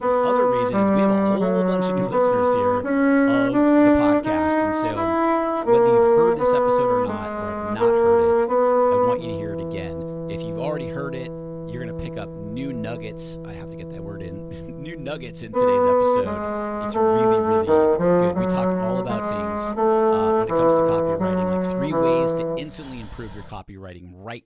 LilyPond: \new Staff \with { instrumentName = "bassoon" } { \time 4/4 \tempo 4 = 85 b4 g4 fis4 b4 | cis'4 d'4 dis'4 e'4 | ais4 b4 gis4 ais4 | b4 e2.~ |
e1~ | e2 b4 gis4 | a4 dis8 f8 fis4 gis4 | a4 e4 fis4 e4 | }